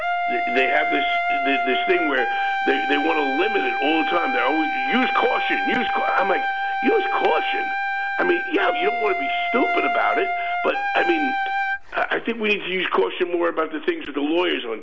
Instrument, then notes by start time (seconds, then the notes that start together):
trumpet
0.00 F5
2.16 G5
8.56 F5
10.72 G5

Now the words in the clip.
they have this this thing where they they want to limit it all the time. They're always use caution. Use I'm like use caution. I mean, yeah, you don't want to be stupid about it, but I mean, I think we need to use caution more about the things with the lawyers on